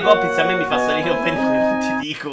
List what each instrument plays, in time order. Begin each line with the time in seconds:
0.00 tuba A#3, trombone F#4, horn C#5, trumpet F#5
0.69 tuba B3, horn D#5, trumpet G#5
1.02 trombone E4, horn C5
1.21 horn C#5
1.35 tuba C4, trombone D#4, horn D#5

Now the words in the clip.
Poppins a me mi fa salire un veleno che non ti dico,